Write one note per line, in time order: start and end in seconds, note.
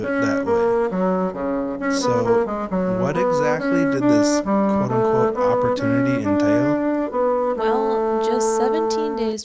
0.02 0.45 C#4
0.45 0.90 A#3
0.90 1.33 F#3
1.33 1.77 C#3
1.79 2.01 C#4
2.01 2.23 B3
2.24 2.45 A#3
2.45 2.68 G#3
2.70 3.12 F#3
3.12 3.57 B3
3.57 3.99 C#4
3.99 4.44 D4
4.44 4.88 G3
4.88 5.32 A3
5.34 5.76 B3
5.76 6.21 C#4
6.23 7.11 D4
7.11 7.55 B3
7.56 9.33 A3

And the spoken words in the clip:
it that way. So, what exactly did this quote unquote opportunity entail? Well, just 17 days